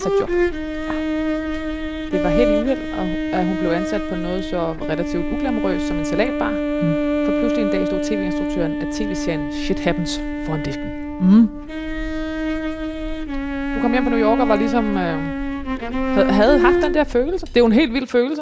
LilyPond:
\new Staff \with { instrumentName = "viola" } { \time 4/4 \tempo 4 = 113 g'8 f'8 dis'2. | d'4 dis'2.~ | dis'4 d'2.~ | d'1~ |
d'1~ | d'2 dis'2~ | dis'4 cis'2.~ | cis'4. c'16 ais16 c'4 f'4 | }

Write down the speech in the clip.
sig job. Det var helt i uheld, at hun blev ansat på noget så relativt uglamorøst som en salatbar. Mm. For pludselig en dag stod tv-instruktøren af tv-serien Shit Happens foran disken. Mm. Du kom hjem fra New York og var ligesom... Øh, havde haft den der følelse. Det er jo en helt vild følelse.